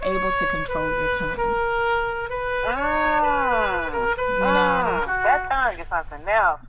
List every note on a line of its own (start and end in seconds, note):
0.00 0.68 C#5
0.68 1.37 B4
1.37 2.29 A#4
2.29 2.75 B4
2.75 3.22 C#5
3.22 3.91 B4
3.92 4.15 A#4
4.17 4.85 B4
4.85 5.06 A#4
5.06 5.52 F#4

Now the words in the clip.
able to control your tongue. Mm, you know mm, that tongue is something else.